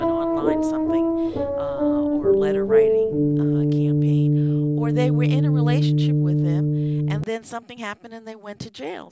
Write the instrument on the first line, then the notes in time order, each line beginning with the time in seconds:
tuba
0.00 E4
0.46 D#4
0.87 E4
1.35 C#4
1.77 D4
2.23 G3
2.67 A3
3.11 D3